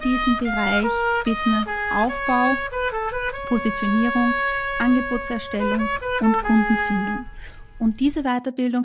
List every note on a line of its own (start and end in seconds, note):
0.00 0.41 D#5
0.44 0.83 F5
0.83 1.24 A#4
1.25 1.66 D#5
1.66 2.07 G#4
2.08 2.70 C#5
2.71 2.92 B4
2.92 3.11 A4
3.11 3.32 B4
3.32 5.58 C#5
5.58 5.78 B4
5.78 5.98 C#5
6.01 6.21 B4
6.22 6.43 A4
6.43 7.25 G#4